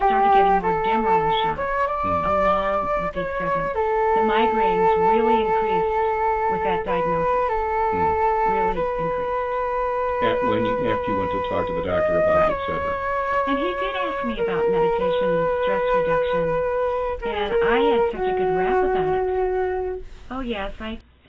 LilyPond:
\new Staff \with { instrumentName = "flute" } { \time 4/4 \tempo 4 = 96 g'4 a'4. cis''8 d''4~ | d''4 cis''4 a'2~ | a'2. b'4 | a'2 b'2~ |
b'2. dis''4 | cis''2. ais'4 | b'2.~ b'8 ais'16 gis'16 | ais'4 fis'2. | }